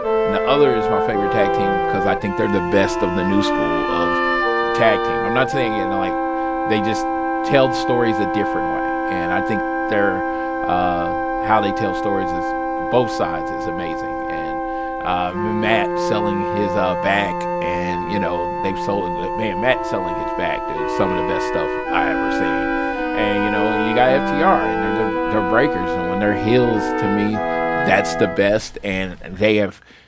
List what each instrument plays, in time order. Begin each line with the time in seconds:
0.00 bassoon A3, clarinet A4, oboe C5, flute E5
0.61 flute F#5
1.11 bassoon E3, clarinet G4, flute G5
2.19 bassoon F4, clarinet F4, flute A5
2.76 bassoon E4
3.29 bassoon D4, oboe D5
3.86 bassoon C4
4.39 bassoon A#3, flute G5
5.49 bassoon C4, clarinet E4, oboe C5
15.28 bassoon F3, clarinet F4
15.34 flute A5
19.68 bassoon E4
20.74 bassoon D#4, clarinet F#4, oboe B4
21.84 bassoon C#4, clarinet E4, flute G5
22.92 bassoon B3, clarinet D#4, flute F#5
23.50 bassoon A3
24.02 bassoon G3, clarinet E4, flute G5
24.59 bassoon A3
25.11 bassoon B3, flute F#5
26.21 bassoon B2, clarinet D#4
26.75 oboe A4
27.27 bassoon E3, clarinet B3, oboe G#4, flute E5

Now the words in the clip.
And the other is my favorite tag team because I think they're the best of the new school of tag team. I'm not saying you know like they just tell stories a different way, and I think they're uh, how they tell stories is both sides is amazing. And uh, Matt selling his uh, back, and you know they've sold man Matt selling his back, dude. Some of the best stuff I ever seen, and you know and you got FTR, and they're the they're breakers, and when they're heels, to me that's the best, and they have